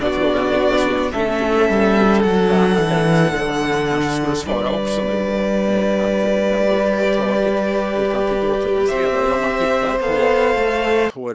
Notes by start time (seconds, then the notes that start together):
0.00 B3 D4 F#4 D5
1.12 A3 C#4 A4 E5
1.69 G3
2.22 F#3 D4 F#5
2.78 E3
3.32 D3
4.45 G3 B4 D5
6.67 G4
8.87 C4 C5 E5
9.99 B3 A4 F5
10.55 A3